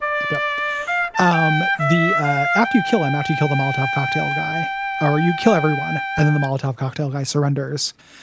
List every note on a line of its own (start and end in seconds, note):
0.00 0.86 D5
0.86 1.09 F5
1.14 1.33 A5
1.33 1.77 G5
1.78 2.23 E5
2.24 2.64 F5
2.64 6.53 G5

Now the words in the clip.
Yep. Yep. Um, the uh, after you kill him, after you kill the Molotov cocktail guy, or you kill everyone, and then the Molotov cocktail guy surrenders,